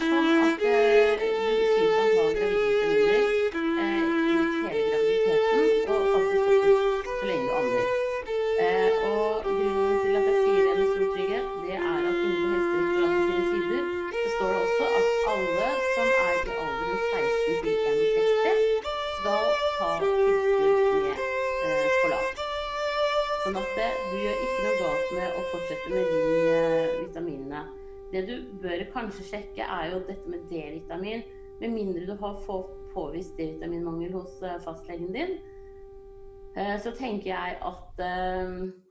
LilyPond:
\new Staff \with { instrumentName = "violin" } { \time 4/4 \tempo 4 = 51 e'8 gis'8 a'4 gis'4 e'4 | a'4 g'4 b'4 a'4 | g'2 f'2 | ais'4 c''4 ais'4 a'4 |
d''4 g'4 c''4 d''4 | c''2 b'4 g'4~ | g'1~ | g'1 | }